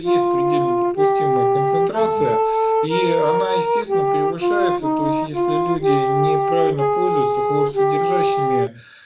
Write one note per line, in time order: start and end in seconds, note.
0.00 0.93 F4
0.93 1.90 G4
1.91 2.87 A4
2.87 3.84 A#4
3.85 4.33 G4
4.36 4.79 F4
4.79 5.27 D#4
5.30 5.78 F4
5.78 6.73 G4
6.73 7.70 G#4
7.71 8.67 G4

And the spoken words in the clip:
есть предельно допустимая концентрация, и она, естественно, превышается, то есть если люди неправильно пользуются хлорсодержащими